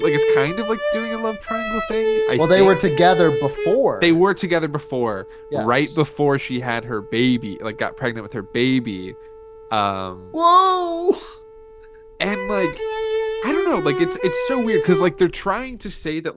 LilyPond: \new Staff \with { instrumentName = "violin" } { \time 4/4 \tempo 4 = 127 a'4 d''2 e''4 | a'4 b'4 a'4. gis'8 | a'1~ | a'1~ |
a'1~ | a'1~ | a'2 b'4 a'4~ | a'8 g'8 fis'4 b'4 a'8 g'8 | }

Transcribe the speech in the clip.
Like it's kind of like doing a love triangle thing. I well, they were together before. They were together before, right before she had her baby, like got pregnant with her baby. Um, Whoa. and like I don't know, like it's it's so weird because like they're trying to say that